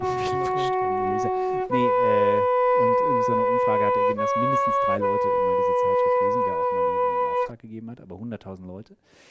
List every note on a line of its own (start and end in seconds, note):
0.00 1.67 F#4
1.69 4.15 B4
4.15 4.98 C#5
4.98 7.48 B4